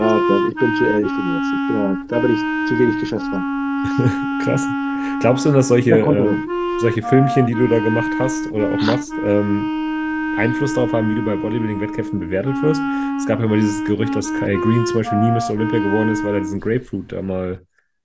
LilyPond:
\new Staff \with { instrumentName = "clarinet" } { \time 4/4 \tempo 4 = 116 f'4 dis'4 cis'2 | dis'2 cis'2~ | cis'1 | dis'8 f'4 ais4 dis'4.~ |
dis'8 d'4 dis'2~ dis'8~ | dis'1 | cis'2 dis'4 cis'8 dis'8 | f'4 ais4 dis'2 | }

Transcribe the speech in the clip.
Ja, da, ich bin zu ehrlich für sowas. Ich bin da, da bin ich zu wenig Geschäftsmann. Krass. Glaubst du denn, dass solche, Ja, ähm, solche Filmchen, die du da gemacht hast oder auch machst, ähm, Einfluss darauf haben, wie du bei Bodybuilding-Wettkämpfen bewertet wirst? Es gab ja mal dieses Gerücht, dass Kai Green zum Beispiel nie Mr. Olympia geworden ist, weil er diesen Grapefruit da mal.